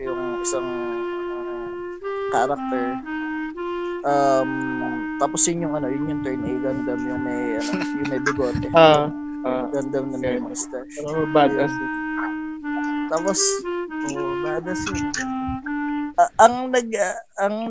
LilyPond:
\new Staff \with { instrumentName = "clarinet" } { \time 4/4 \tempo 4 = 119 f'1 | g'4 c'4 dis'4 f'4 | dis'2. d'4~ | d'1~ |
d'1~ | d'2 dis'2~ | dis'4 d'4 dis'8 g'8 f'8 dis'8 | f'4 dis'8 d'8 c'4 d'4 | }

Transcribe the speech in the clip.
yung isang uh, character. Um tapos yun yung ano yun yung turn A Gundam yung may ano yung may bigote. Uh, uh, Gundam na may mustache. Pero badass. Tapos oh badass yun ang nag ang